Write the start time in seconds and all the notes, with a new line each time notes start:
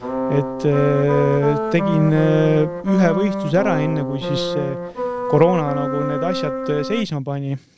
0.00 C3
0.70 C4
1.06 B3
1.40 A3
1.76 G3
2.13 F3
2.84 G3
3.53 C3
4.20 F3
4.95 B3
5.64 C4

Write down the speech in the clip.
et eh, tegin eh, ühe võistluse ära, enne kui siis koroona nagu need asjad seisma pani,